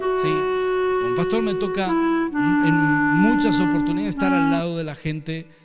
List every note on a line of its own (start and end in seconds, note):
0.00 1.84 F#4
1.84 2.30 E4
2.30 4.14 D4
4.14 4.60 C#4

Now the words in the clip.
¿sí? Como pastor me toca en muchas oportunidades estar al lado de la gente